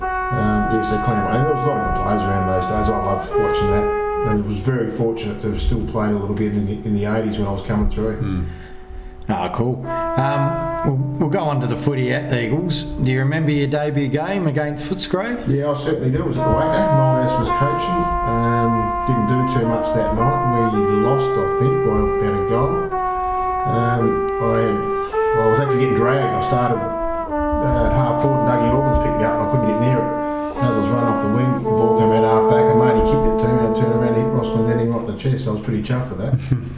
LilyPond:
\new Staff \with { instrumentName = "trombone" } { \time 4/4 \tempo 4 = 55 fis'2. gis'4 | fis'1~ | fis'4 e'4 d'2~ | d'2. dis'4 |
f'2 dis'8 f'8 g'4~ | g'4 fis'4 g'4 a'8 g'8 | fis'8 e'8 d'2. | cis'4 a2. | }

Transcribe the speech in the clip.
Um, yeah, so. And there was a lot of good players around those days. I love watching that. And I was very fortunate to have still played a little bit in the, in the 80s when I was coming through. Mm. Ah, cool. Um, we'll, we'll go on to the footy at the Eagles. Do you remember your debut game against Footscray? Yeah, I certainly do. It was at the WACA. Malthouse was coaching. Um, didn't do too much that night. We lost, I think, by about a goal. Um, I had, well, I was actually getting dragged. I started uh, at half forward and Dougie Hawkins picked me up and I couldn't get near it. As I was running off the wing, the ball came out half back and mate, he kicked it to me. and I turned around, and hit Rossman, then he right in the chest. I was pretty chuffed for that.